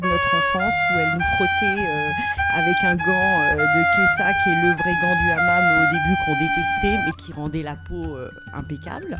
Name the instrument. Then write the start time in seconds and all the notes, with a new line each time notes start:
trumpet
0.02 C#5
0.59 F5
1.19 G5
1.76 G#5
2.37 G5
2.97 G#5
3.57 F5
4.17 G5
4.77 G#5
5.36 F5
5.93 G5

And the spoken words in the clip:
de notre enfance, où elle nous frottait euh, avec un gant euh, de Kessa, qui est le vrai gant du hammam au début qu'on détestait, mais qui rendait la peau euh, impeccable.